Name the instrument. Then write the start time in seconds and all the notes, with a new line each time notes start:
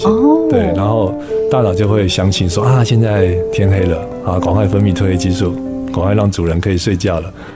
tuba
0.00 A3
0.64 D4
1.27 A3
1.87 F#3
2.50 G#3
3.14 A3
3.74 B3
4.36 C4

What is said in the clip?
哦，对，然后大脑就会想起说啊，现在天黑了，啊，赶快分泌褪黑激素，赶快让主人可以睡觉了。